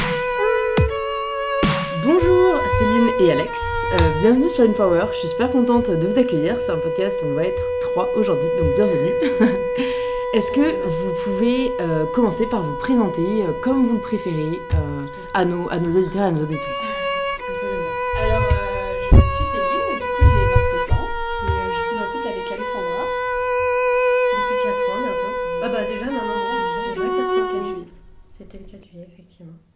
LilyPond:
\new Staff \with { instrumentName = "violin" } { \time 4/4 \tempo 4 = 69 b'4 cis''4. b'4. | ais'4 b'2.~ | b'1~ | b'1~ |
b'2. cis''4 | b'2 cis''4 b'4 | ais'2 b'2~ | b'2 ais'4 fis'4 | }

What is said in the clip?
Bonjour Céline et Alex, euh, bienvenue sur InPower, je suis super contente de vous accueillir, c'est un podcast, on va être trois aujourd'hui, donc bienvenue. Est-ce que vous pouvez euh, commencer par vous présenter euh, comme vous le préférez euh, à, nos, à nos auditeurs et à nos auditrices? Alors, je suis Céline, du coup j'ai 27 ans et je suis en couple avec Alexandra. Depuis 4 ans bientôt. Ah bah déjà maintenant. Non, déjà. Déjà 4 ans. 4 oui. juillet. C'était le 4 juillet, effectivement.